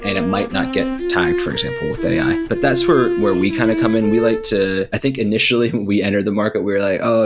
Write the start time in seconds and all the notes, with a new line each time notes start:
0.00 A#3
0.51 C4
0.99 F4
1.53 A#4
1.97 E4
2.52 F4
3.49 E4
4.00 A4